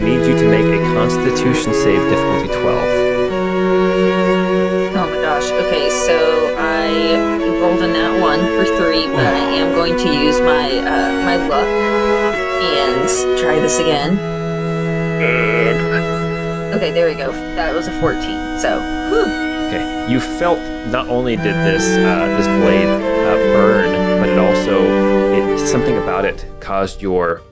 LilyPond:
<<
  \new Staff \with { instrumentName = "violin" } { \time 4/4 \tempo 4 = 73 b'2 cis''4 d''4 | cis''2 d''2 | e''4 cis''2. | b'4 fis''4 e''2 |
dis''4 e''2.~ | e''4 fis''2.~ | fis''2 g''4 e''8 d''8 | c''4 d''8 c''8 b'4 a'4 | }
  \new Staff \with { instrumentName = "violin" } { \time 4/4 gis'4 fis'4 gis'8 ais'8 b'4 | ais'2 b'2~ | b'4 a'2 fis'4~ | fis'2 b'4 cis''4 |
b'1~ | b'1~ | b'2~ b'8 a'8 b'4 | a'2 g'2 | }
  \new Staff \with { instrumentName = "viola" } { \time 4/4 e'4 b4 e'4 fis'4~ | fis'1 | e'2. cis'4 | b4 cis'4 gis'4 fis'4~ |
fis'4 gis'2.~ | gis'4 dis'2.~ | dis'2 e'2~ | e'4 d'2. | }
  \new Staff \with { instrumentName = "cello" } { \time 4/4 e4. dis8 cis4 b,4 | fis2 b2 | gis4 a2 ais4 | b4 ais4 gis4 ais4 |
b4 e2.~ | e4 b2.~ | b2 e8 fis8 g4 | a8 g8 fis4 g4 d4 | }
>>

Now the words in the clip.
need you to make a Constitution save difficulty 12. Oh my gosh. Okay, so I rolled a nat one for three, but I am going to use my uh, my luck and try this again. Uh, come on. Okay, there we go. That was a fourteen. So, whew. Okay, you felt not only did this uh, this blade uh, burn, but it also it something about it caused your